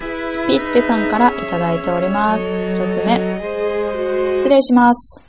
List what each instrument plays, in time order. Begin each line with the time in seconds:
0.00 cello E4, viola G#4, violin B4 E5
0.57 cello D#4
1.12 cello C#4, violin C#5
2.23 cello F#3, viola A4, violin D#5
3.38 cello G#3, viola G#4, violin C5
3.94 viola F#4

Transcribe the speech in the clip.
ピースケさんからいただいております。一つ目。失礼します。